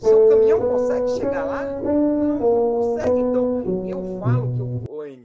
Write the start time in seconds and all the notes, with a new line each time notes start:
0.03 A3
0.59 B3
1.21 C#4
1.84 D4
2.40 A#3
3.04 B3
3.66 F#3
4.24 B2